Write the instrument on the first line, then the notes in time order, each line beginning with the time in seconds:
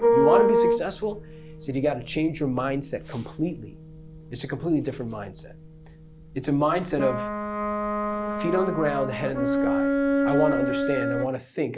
bassoon
0.00 A#3
0.76 D#3
6.98 G#3
9.32 C#4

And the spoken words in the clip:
You want to be successful? He said you got to change your mindset completely. It's a completely different mindset. It's a mindset of feet on the ground, head in the sky. I want to understand. I want to think.